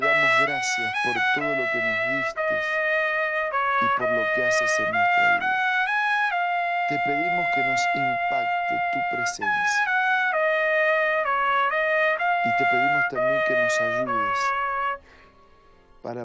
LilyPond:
\new Staff \with { instrumentName = "trumpet" } { \time 4/4 \tempo 4 = 128 e''4 fis''4 gis''8 fis''8 e''4~ | e''4 dis''2~ dis''8 cis''8~ | cis''8 dis''2 f''4 fis''8~ | fis''8 gis''4 f''2~ f''8~ |
f''1 | gis''4 fis''4 dis''2 | cis''4 dis''4 f''2 | dis''2 cis''2 | }